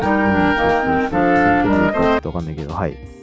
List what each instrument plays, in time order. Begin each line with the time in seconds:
0.00 bassoon G3, clarinet D#4, oboe A#4, flute G5
0.29 clarinet D4
0.55 bassoon D#3, clarinet A#3
0.81 clarinet C4
1.10 bassoon F3, clarinet D4, oboe A4, flute F5
1.64 bassoon G3, oboe A#4, flute D#5
1.93 bassoon A3, clarinet C4, oboe C5